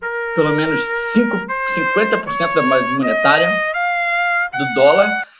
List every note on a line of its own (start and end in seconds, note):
0.01 1.48 A#4
1.48 2.23 C5
2.26 3.01 C#5
3.02 3.73 D#5
3.73 4.48 F5
4.52 5.24 F#5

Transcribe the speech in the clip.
pelo menos 5, 50% da monetária do dólar.